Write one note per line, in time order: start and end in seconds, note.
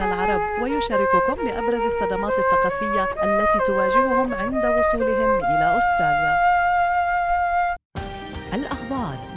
0.00 0.66 G#4
0.67 0.90 A#4
0.90 1.35 C5
1.37 2.27 A#4
2.27 2.69 C5
2.69 3.14 C#5
3.15 3.59 D#5
3.59 4.26 C5
4.28 4.51 C#5
4.52 4.97 D#5
4.99 5.40 C5
5.40 7.77 F5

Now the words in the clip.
العرب ويشارككم بأبرز الصدمات الثقافية التي تواجههم عند وصولهم إلى أستراليا. الأخبار